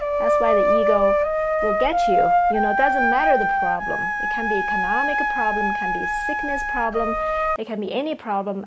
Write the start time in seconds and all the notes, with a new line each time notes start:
0.00 D5
1.23 D#5
1.90 F5
2.52 G5
3.77 G#5
6.92 D#5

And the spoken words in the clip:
That's why the ego will get you. You know, doesn't matter the problem. It can be economic problem, can be sickness problem, it can be any problem.